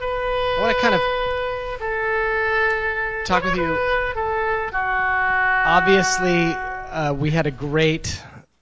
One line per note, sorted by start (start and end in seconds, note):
0.00 1.78 B4
1.80 3.28 A4
3.31 3.41 B4
3.41 3.56 C#5
3.56 4.15 B4
4.15 4.71 A4
4.71 7.09 F#4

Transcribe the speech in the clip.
I want to kind of talk with you. Obviously, uh, we had a great